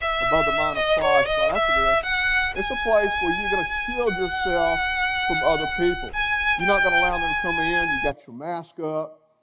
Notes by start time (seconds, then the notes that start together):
0.01 E5
0.74 D#5
1.01 C#5
1.25 D#5
1.54 E5
2.02 F#5
2.55 G#5
4.06 F#5
6.13 G#5
6.59 G5
7.12 G#5